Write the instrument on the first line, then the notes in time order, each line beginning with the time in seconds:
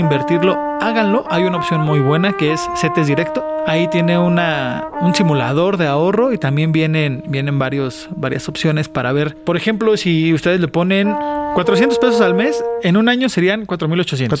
trombone
0.00 D4
1.26 D#4
1.55 F4
1.86 G4
2.47 F4
3.08 D#4
4.93 D4
5.54 D#4
11.02 D4
11.62 A#3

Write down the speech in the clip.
invertirlo, háganlo. Hay una opción muy buena que es CETES Directo. Ahí tiene una, un simulador de ahorro y también vienen, vienen varios, varias opciones para ver. Por ejemplo, si ustedes le ponen 400 pesos al mes, en un año serían 4,800.